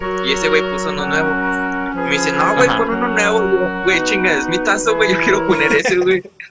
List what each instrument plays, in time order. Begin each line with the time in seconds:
0.00 bassoon F#3, clarinet F#4, oboe A#4, flute C#5
0.96 clarinet C#4, oboe F#4, flute A#4
1.93 bassoon F3, oboe G#4, flute B4
2.89 bassoon F#3, oboe F#4, flute A#4
3.87 bassoon B2, clarinet D#4, flute B4
4.83 bassoon E3, clarinet E4, oboe G#4
5.32 oboe A#4, flute C#5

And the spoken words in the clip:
Y ese güey puso uno nuevo. Y me dice, no, güey, pon uno nuevo. Y yo, güey, chinga, es mi tazo, güey, yo quiero poner ese, güey.